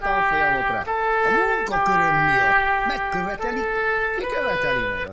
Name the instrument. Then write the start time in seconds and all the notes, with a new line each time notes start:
oboe
0.00 G4
0.86 A4
1.70 G4
3.38 A4
4.22 B4